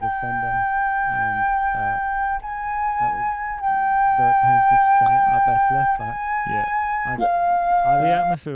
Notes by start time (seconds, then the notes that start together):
0.00 G5
2.41 G#5
3.60 G5
5.97 G#5
7.18 F5